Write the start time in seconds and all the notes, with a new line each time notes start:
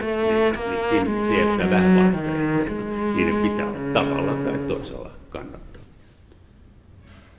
0.00 A3
0.55 A#3
1.05 G#3
1.61 F#3
2.13 D#3
2.68 G#3
3.74 C#3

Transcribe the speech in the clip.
Niin, niin se jättää vähän vaihtoehtoja. Niiden pitää olla tavalla tai toisella kannattavia.